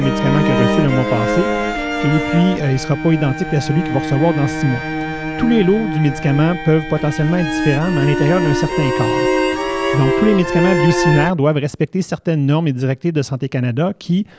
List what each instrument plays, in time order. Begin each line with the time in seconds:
0.00 cello G3, viola D#4, violin A#4 D#5
0.87 cello G#3, violin C5 F5
1.73 cello A#3, viola D4, violin A#4
2.57 cello D#3, viola D#4, violin G5
6.98 cello D#4
7.37 violin G#5
7.80 cello D4, viola F4, violin A#5
8.68 cello D#4, viola F#4, violin C5
9.55 cello E4, viola G4, violin C#5
10.00 violin C5
10.42 cello F4, viola F4, violin A5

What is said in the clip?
médicament qu'il a reçu le mois passé, et puis euh, il ne sera pas identique à celui qu'il va recevoir dans six mois. Tous les lots du médicament peuvent potentiellement être différents, mais à l'intérieur d'un certain cadre. Donc, tous les médicaments biosimilaires doivent respecter certaines normes et directives de Santé Canada qui,